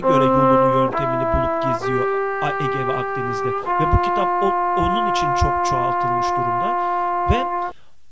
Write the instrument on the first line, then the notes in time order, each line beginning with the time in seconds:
trombone
0.02 C4
0.92 E4
1.81 G4
3.65 F4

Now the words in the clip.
göre yolunu yöntemini bulup geziyor Ege ve Akdeniz'de ve bu kitap onun için çok çoğaltılmış durumda ve